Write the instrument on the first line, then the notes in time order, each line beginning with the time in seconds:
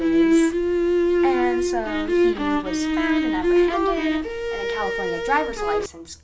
viola
0.00 E4
0.51 F4
1.86 D#4
2.07 F4
2.37 D4
2.65 D#4
3.42 F4
3.72 G4
3.96 D#4
4.24 A#4
5.56 G#4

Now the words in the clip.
is. And so he was found and apprehended, and a California driver's license